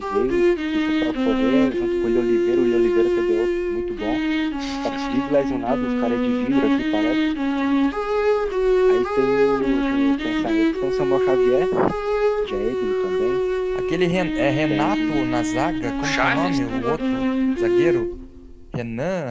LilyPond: \new Staff \with { instrumentName = "viola" } { \time 4/4 \tempo 4 = 106 g'8 f'8 dis'4 c'4 f'4~ | f'2. dis'4 | cis'2 b4. cis'8 | dis'4 cis'4 gis'4 fis'4 |
gis'4 cis'4 dis'8 e'8 fis'4~ | fis'4 gis'4 fis'2~ | fis'4 dis'2. | cis'4. c'16 ais16 c'4 f'4 | }